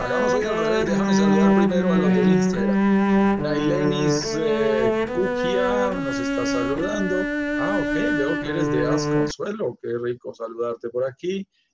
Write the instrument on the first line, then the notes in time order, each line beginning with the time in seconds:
cello
0.00 B3
0.44 A3
0.86 G3
1.68 F#3
2.55 G3
3.38 D3
4.23 A3
5.07 B3
5.92 C#4
6.80 D4
8.45 D3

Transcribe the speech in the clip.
Hagamos hoy al revés, déjame saludar primero a los del Instagram. Nailenis eh, nos está saludando. Ah, ok, veo que eres de As Consuelo, qué rico saludarte por aquí.